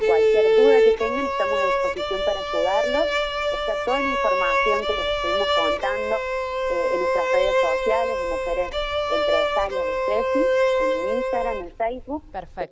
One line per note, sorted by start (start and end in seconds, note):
0.00 0.97 A4
0.99 1.96 C#5
1.96 3.88 D5
3.88 4.82 C#5
4.82 5.78 D5
5.81 8.71 C5
8.71 9.68 D5
9.70 11.63 C5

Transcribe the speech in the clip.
Cualquier duda que tengan, estamos a disposición para ayudarlos está toda la información que les estuvimos contando eh, en nuestras redes sociales de mujeres empresarias de CESIS, en Instagram, en Facebook. Perfecto.